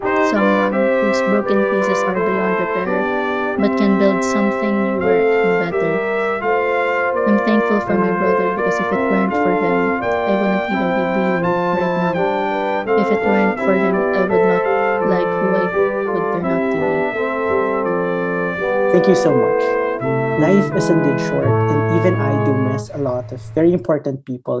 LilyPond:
<<
  \new Staff \with { instrumentName = "trumpet" } { \time 4/4 \tempo 4 = 84 c''8 d''8 e''4 d''4 c''4 | d''4 e''2 f''4 | e''4 f''4 d''4 c''4 | d''8 e''8 f''4 g''2 |
a''4 g''4 f''4 e''8 d''8 | e''8 f''8 d''2 e''4~ | e''4 d''2 c''4 | e''4 b'4 cis''2 | }
  \new Staff \with { instrumentName = "horn" } { \time 4/4 g'8 b'8 c''4 b'4 a'4 | g'2. a'4 | ais'4 c''4. ais'8 a'8 c''8 | ais'4 a'4 d''4 c''4~ |
c''4. b'8 a'4 g'4 | c''2 b'8 a'8 g'4 | a'2 g'8 f'8 e'4~ | e'1 | }
  \new Staff \with { instrumentName = "trombone" } { \time 4/4 dis'8 f'8 g'4. f'8 e'4 | d'4 c'2. | g'4 f'2.~ | f'2. e'4 |
f'8 e'8 d'4 c'8 d'8 e'4 | a'2 g'8 f'8 e'8 d'8 | c'2 b2 | a4 gis4 a4 gis4 | }
  \new Staff \with { instrumentName = "tuba" } { \time 4/4 dis'8 d'8 c'4 g4 a4 | b4 c'2 a4 | g4 a4 ais4 f8 a8 | ais8 c'8 d'8 c'8 ais4 c'4 |
f4 g4 a8 b8 c'8 b8 | a8 g8 f4 g4 c'8 b8 | a8 g8 f4 g4 a4 | c8 d8 e4 a,2 | }
>>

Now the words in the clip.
someone whose broken pieces are beyond repair but can build something newer and better. I'm thankful for my brother because if it weren't for him, I wouldn't even be breathing right now. If it weren't for him, I would not like who I would turn out to be. Thank you so much. Life is indeed short, and even I do miss a lot of very important people